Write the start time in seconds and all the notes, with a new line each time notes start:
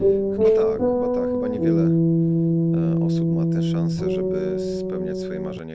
0.00 G3
0.37 A3
0.79 B3
1.58 E3
3.98 F#3